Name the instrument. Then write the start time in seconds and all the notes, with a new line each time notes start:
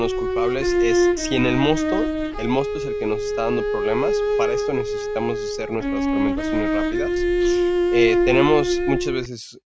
viola
0.00 F#4
0.60 F4
1.17 D#4
2.33 G#4
5.80 C#4
6.37 D#4
6.93 F4